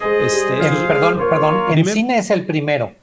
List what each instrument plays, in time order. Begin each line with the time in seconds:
0.00 tuba G#3, trombone G#4, horn C5, trumpet D#5
0.31 tuba G3
0.58 tuba F3, trumpet F5
0.86 tuba G#3
1.18 tuba A#3, trombone F4, trumpet C#5
1.47 horn A#4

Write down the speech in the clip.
Este, perdón, perdón, en cine es el primero.